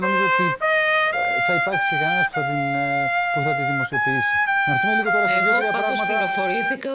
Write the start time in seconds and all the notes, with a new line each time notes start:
0.01 C5
0.61 D#5
1.12 F5
1.71 G5
2.32 F5
3.91 G#5
4.47 G5
5.05 F5
5.60 G5